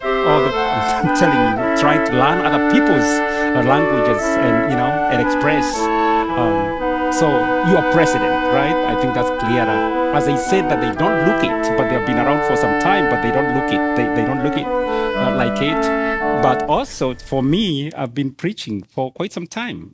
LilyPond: <<
  \new Staff \with { instrumentName = "flute" } { \time 4/4 \tempo 4 = 115 e''4 fis''4 g''4 e''4 | fis''2. d''4 | e''4 fis''4 gis''4 a''4 | gis''4 fis''2.~ |
fis''2 g''4 fis''4~ | fis''4 e''2 fis''4~ | fis''1~ | fis''4 e''2 fis''4 | }
  \new Staff \with { instrumentName = "oboe" } { \time 4/4 c''2 b'4 a'4~ | a'1~ | a'2 b'4 cis''4 | b'1~ |
b'1~ | b'8 a'8 g'4 a'2~ | a'1 | b'2 a'2 | }
  \new Staff \with { instrumentName = "clarinet" } { \time 4/4 g'4 a'4 d'4 e'4 | d'2. fis'4 | e'4 d'2 e'4~ | e'4 dis'2.~ |
dis'2 e'2 | dis'4 e'2 d'4~ | d'1~ | d'2 cis'4 a4 | }
  \new Staff \with { instrumentName = "bassoon" } { \time 4/4 c'8 b8 a4 b4 cis'4 | d'1 | cis'4 d'4 b4 a4 | e4 b2.~ |
b2~ b8 a8 b4 | b,4 e4 a4 d4~ | d2 d'4. cis'8 | b8 a8 g4 a4 d4 | }
>>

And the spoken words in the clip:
all the, I'm, I'm, telling you, trying to learn other people's uh, languages and, you know, and express. Um, so you are president, right? I think that's clearer as they said that they don't look it, but they have been around for some time, but they don't look it. They, they don't look it uh, like it. But also for me, I've been preaching for quite some time.